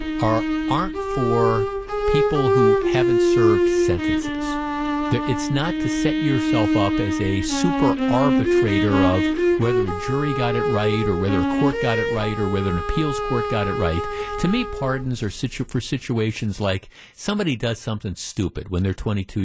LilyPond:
\new Staff \with { instrumentName = "viola" } { \time 4/4 \tempo 4 = 128 dis'2 g'2 | gis'4 g'4 f'2~ | f'8 dis'8 d'2. | dis'1 |
cis'4 c'4 f'8 dis'8 cis'8 dis'8 | f'8 fis'8 gis'2. | cis'4 ais'4 gis'2~ | gis'1 | }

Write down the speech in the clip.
are aren't for people who haven't served sentences. It's not to set yourself up as a super arbitrator of whether a jury got it right or whether a court got it right or whether an appeals court got it right. To me, pardons are situ- for situations like somebody does something stupid when they're 22